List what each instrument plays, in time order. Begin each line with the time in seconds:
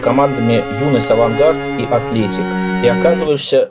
0.00 viola C#4, cello C#4, violin G#4 F5
1.13 cello C#3
2.17 cello F#3, violin A#4 F#5